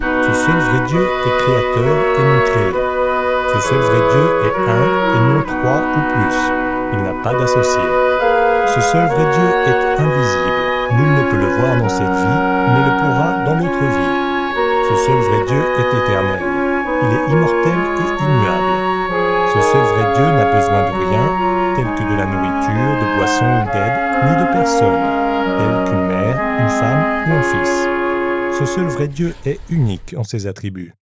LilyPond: <<
  \new Staff \with { instrumentName = "flute" } { \time 4/4 \tempo 4 = 66 b'4 dis''4 e''4 dis''4 | cis''2 b'2 | dis''4 f''4 fis''4 gis''4~ | gis''4 fis''2 gis''4 |
ais''4 gis''2. | ais''4 gis''4 f''4 ais''4 | gis''4. fis''8 f''2 | dis''2 cis''2 | }
  \new Staff \with { instrumentName = "oboe" } { \time 4/4 fis'4 b'4 cis''4 b'4~ | b'4 ais'4 fis'2 | b'2 cis''4 dis''4 | cis''8 b'8 ais'2 cis''4~ |
cis''4 dis''4 cis''2~ | cis''1~ | cis''4 c''4 gis'4 ais'4~ | ais'4 gis'2. | }
  \new Staff \with { instrumentName = "clarinet" } { \time 4/4 dis'4 fis'2. | gis'4 fis'8 e'8 dis'2 | fis'4 gis'4 fis'2 | f'4 cis'2 f'4 |
fis'2 f'8 dis'8 f'4 | fis'4 gis'2 fis'8 f'8 | dis'8 cis'8 dis'4 cis'2~ | cis'4 c'4 f'2 | }
  \new Staff \with { instrumentName = "bassoon" } { \time 4/4 b,4 b4 ais4 b4 | e4 fis4 b,2 | b4 ais8 gis8 ais4 b4 | cis'4 fis2 cis'4 |
ais4 b4 cis'8 b8 ais8 gis8 | fis4 f8 dis8 cis4 fis4 | gis2 cis'8 c'8 ais8 gis8 | fis4 gis4 cis2 | }
>>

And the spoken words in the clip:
Ce seul vrai Dieu est créateur et non créé. Ce seul vrai Dieu est un et non trois ou plus. Il n'a pas d'associé. Ce seul vrai Dieu est invisible. Nul ne peut le voir dans cette vie, mais le pourra dans l'autre vie. Ce seul vrai Dieu est éternel il est immortel et immuable. Ce seul vrai Dieu n'a besoin de rien, tel que de la nourriture, de boissons ou d'aide, ni de personne, tel qu'une mère, une femme ou un fils. Ce seul vrai Dieu est unique en ses attributs.